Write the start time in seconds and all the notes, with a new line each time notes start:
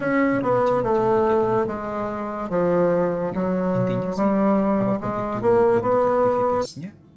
0.00 C#4
0.42 B3
0.83 A3
1.67 G#3
2.49 F3
3.34 F#3
4.16 G3
5.00 G#3
5.41 A#3
5.81 B3